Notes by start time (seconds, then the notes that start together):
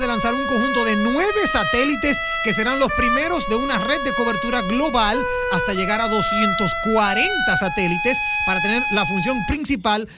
0.00 C#5
1.27 D#5
1.90 E5
2.88 D5
3.19 C#5
5.11 B4
5.74 E5
7.03 F#5
7.64 G#5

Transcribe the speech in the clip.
de lanzar un conjunto de nueve satélites que serán los primeros de una red de cobertura global hasta llegar a 240 satélites para tener la función principal